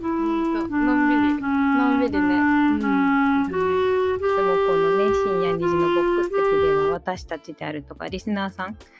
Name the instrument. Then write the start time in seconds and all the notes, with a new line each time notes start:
clarinet
0.00 E4
0.69 D4
1.39 C#4
2.09 D4
2.79 C#4
3.49 F#4
4.19 G4
5.59 F4
6.29 G4